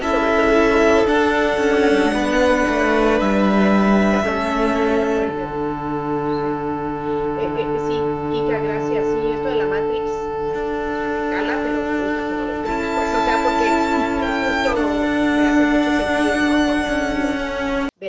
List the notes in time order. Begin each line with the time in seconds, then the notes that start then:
0.00 C#4 E4 A4 E5
1.06 D4 F#5
1.57 C#4
2.13 B3 B4
2.68 A3
3.19 G3 E5
4.23 A3 C#4 A4
5.27 D3 D4 F#5
10.54 D4
12.65 C#4 E4 A5
14.21 G5
14.75 D4 F#5
16.88 C#4
17.37 C#4